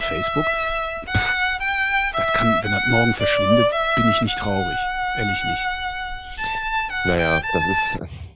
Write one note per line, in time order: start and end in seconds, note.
0.00 1.05 E5
1.06 1.59 F#5
1.59 2.12 G5
2.13 2.63 E5
2.63 3.16 F#5
3.19 3.71 D5
3.71 4.25 E5
4.26 6.37 F#5
6.37 6.89 A5
6.89 7.16 F#5
7.18 7.42 G5
7.42 7.95 A5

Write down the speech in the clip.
Facebook, pff, das kann, wenn das morgen verschwindet, bin ich nicht traurig. Ehrlich nicht. Naja, das ist